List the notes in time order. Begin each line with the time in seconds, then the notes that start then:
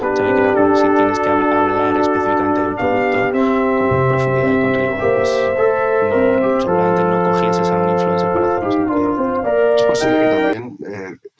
0.00 B3 D4 G4 B4
0.26 C4
0.55 D4 A4
1.10 F#4
2.77 B3 G4 F5
3.32 C4 E5
3.90 C3
4.42 C4
4.98 A#3 G4 C5
5.57 A3 A4
6.10 C4 A#4
6.42 G4
6.65 F3 A4 F5
8.33 F4
8.61 D#4 G4
8.87 D4 F4 A#4
9.16 C4 C5
9.43 A#3 A#4 D5
9.98 D#4 D#5 G5
10.41 D5